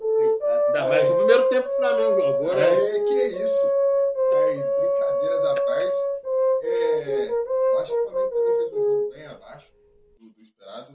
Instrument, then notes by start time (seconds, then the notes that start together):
horn
0.00 A4
0.40 D5
0.81 C5
1.62 C#5
2.51 C5
2.88 G#4
3.32 C#5
4.15 C5
4.55 C#5
6.23 C5
6.63 A#4
7.06 G#4
7.27 A#4
7.46 C5
7.88 A#4
8.12 C5
8.31 A#4
8.72 G#4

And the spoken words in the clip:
Coitado. Ainda mais que o primeiro tempo que o Flamengo jogou, né? É, que é isso. Mas brincadeiras à parte, é, eu acho que o Flamengo também fez um jogo bem abaixo. do, do esperado.